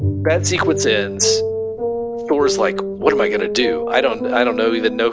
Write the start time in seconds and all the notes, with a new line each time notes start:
0.00 G2
0.60 G3
1.20 A3
1.77 A#3
2.39 G3
2.99 G#3
3.60 A#3
4.19 B3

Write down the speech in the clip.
that sequence ends. Thor's like, "What am I going to do? I don't, I don't know even know